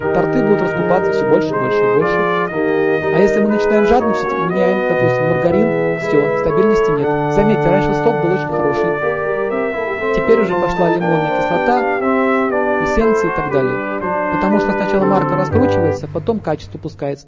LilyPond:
<<
  \new Staff \with { instrumentName = "trumpet" } { \time 4/4 \tempo 4 = 120 ais'2. c''4 | d''4 dis''2 b'4 | cis''4 dis''2 e''4~ | e''4 cis''4 fis''2~ |
fis''4 d''2 e''4~ | e''4 a''4 g''4. f''8 | e''4 d''4 c''4 b'4 | c''4 b'4 a'4 g'4 | }
  \new Staff \with { instrumentName = "horn" } { \time 4/4 g'4. gis'8 ais'4 gis'4~ | gis'4 g'4 ais'4 gis'4 | fis'2. gis'4 | b'4 a'2.~ |
a'4 f'4 ais'4. a'16 g'16 | c''8 ais'8 c''8 a'8 ais'8 c''8 g'4~ | g'2 a'4 d'4~ | d'4. g'4 fis'8 d'4 | }
  \new Staff \with { instrumentName = "trombone" } { \time 4/4 dis'1 | f'4 ais4 dis'4. e'8 | dis'8 cis'8 b2. | e'2 d'2~ |
d'2 g'4. e'8 | c'4 f'8 dis'8 d'2 | c'4 d'4 e'8 fis'8 g'4 | d'2 c'4 b4 | }
  \new Staff \with { instrumentName = "tuba" } { \time 4/4 dis4. f8 g8 dis8 gis4 | f4 dis4 g4 gis4 | ais4 b4 b,4 e4 | gis4 a4 d2~ |
d4 ais8 a8 ais8 g8 c'8 ais8 | a8 g8 f4 ais4 b4 | c'4 b4 a4 g4 | fis4 g4 d4 g,4 | }
>>